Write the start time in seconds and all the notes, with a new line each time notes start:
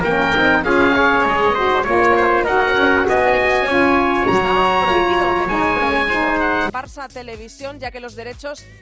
0.00 A#3 A#4 G5
0.06 C#4
0.34 C4 D#4
0.64 C#4 F4 G#4 F5
0.92 G#4 C#5
1.24 G#3 D#5
1.54 F#4 C5
1.82 A#3 F4 C#5
2.16 C5
2.44 D#4 F#4 A#4 F#5
2.75 C#4
3.07 B3 D#5 G#5
3.65 C#4 F4 C#5
4.26 F#3 F#4 A#5
4.86 F4
5.48 G#3 D#4 G#5
5.77 C#4
6.08 D#4 C5
6.40 F#5